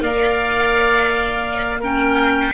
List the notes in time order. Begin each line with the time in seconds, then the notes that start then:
0.00 A#3 A#4 D5 F5
1.80 C#4 A#4 G5